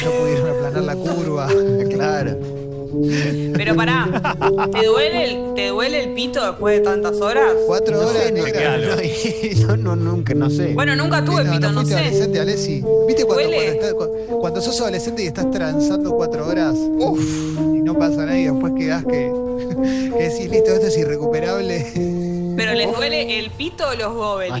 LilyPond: \new Staff \with { instrumentName = "tuba" } { \time 4/4 \tempo 4 = 82 b4 fis4 g4 cis4 | d4 e8 fis8 g8 a8 b4~ | b4 gis4 a2~ | a4 a,4 d2~ |
d8 g4 a2 ais8~ | ais4 c'8 d'8 ais8 dis'8. dis8. | dis'8 d'8 c'4 b4 c'8 ais8 | a4 ais4 f4 ais4 | }